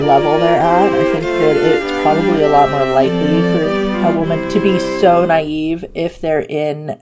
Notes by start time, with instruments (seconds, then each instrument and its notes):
0.00 cello A#3, viola F4, violin A#4 D5
0.60 cello C4, viola E4, violin G4 C5
1.06 cello A#3
1.20 cello A3, viola F4, violin C5 F5
1.51 cello D4, violin A4
1.78 cello B3, viola D4, violin G4
2.09 cello G3
2.40 cello C4, viola C4, violin E5
3.01 cello F3, violin A4 D5
3.60 cello G3, viola B3, violin G4
3.92 violin F4
4.19 cello C3, viola G3, violin E4 C5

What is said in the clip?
level they're at. I think that it's probably a lot more likely for a woman to be so naive if they're in